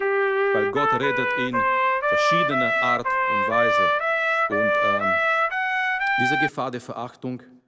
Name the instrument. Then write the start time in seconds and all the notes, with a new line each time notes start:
trumpet
0.00 G4
0.74 A4
1.01 B4
1.53 C5
2.01 D5
2.50 E5
3.04 C5
3.50 D5
4.00 E5
4.50 D5
5.00 E5
5.50 F#5
6.00 G5